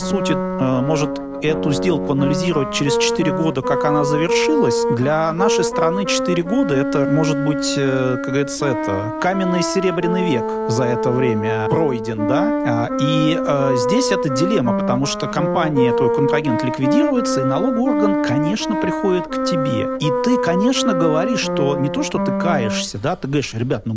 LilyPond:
\new Staff \with { instrumentName = "bassoon" } { \time 4/4 \tempo 4 = 84 fis4 cis4 fis,4 fis8 gis8 | ais8 fis8 b4 ais4 gis8 ais8 | b8 c'8 cis'2. | dis'4 e'4 a2~ |
a4 d'4 c'4 b4 | c'8 g8 gis8 f8 ais4 dis'8 d'8 | c'4 d'4 dis'4 c'4 | b4 c'4 f4 g4 | }